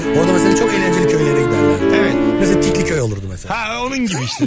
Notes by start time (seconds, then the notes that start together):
0.00 A2 C#4 E4 A4
0.59 C#3 A3
1.19 D3 F4
1.51 D4
1.77 A2 G3 C#4 E4
2.09 F3 D4
2.39 D2 A3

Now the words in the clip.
Orada mesela çok eğlenceli köylere giderlerdi. Evet. Mesela Tikli köy olurdu mesela. Ha onun gibi işte.